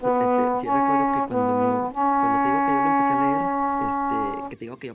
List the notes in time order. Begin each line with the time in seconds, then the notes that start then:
0.00 B3
0.63 C#4
1.28 B3
1.91 C#4